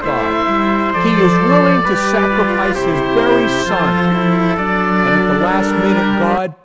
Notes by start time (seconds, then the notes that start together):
0.00 A3 E4 C5 E5
0.47 G3
0.93 F3 A4 D5
1.82 G3 G4 B4
2.30 F4
2.74 C3 E4 G4 C5
3.64 F3 F4 A4
4.12 E4
4.57 F#3 D4 D5
5.49 G3 A#4
5.95 G4